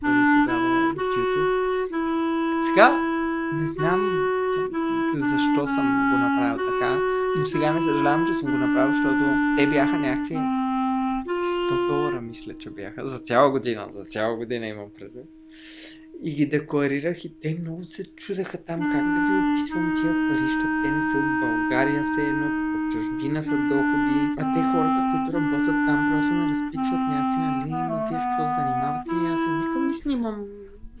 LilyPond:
\new Staff \with { instrumentName = "clarinet" } { \time 4/4 \tempo 4 = 64 d'8 e'8 fis'4 e'2 | fis'4 e'8 d'8 cis'4 fis'4 | e'4 d'2 c'4 | f'4 dis'2.~ |
dis'1 | d'4 dis'2.~ | dis'4 d'4 c'4 d'4~ | d'8 c'4 b16 a16 b4 e'4 | }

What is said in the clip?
пари тогава от YouTube. Сега не знам защо съм го направил така, но сега не съжалявам, че съм го направил, защото те бяха някакви 100 долара, мисля, че бяха. За цяла година. За цяла година имам предвид. И ги декларирах и те много се чудаха там как да ги описвам тия пари, защото те не са от България, все едно, от чужбина са доходи. А те хората, които работят там, просто ме разпитват някакви, нали, ма вие с какво занимавате? И аз им викам и снимам